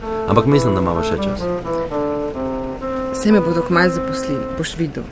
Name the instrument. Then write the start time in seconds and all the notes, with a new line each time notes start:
bassoon
0.01 A3
0.48 E3
0.93 A3
1.16 G3
1.38 F3
1.63 E3
1.89 D3
2.32 C3
2.79 C4
3.29 B3
3.69 C4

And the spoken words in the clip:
Ampak mislim, da imamo še čas. Vse me bodo kmaj zaposlili, boš videl.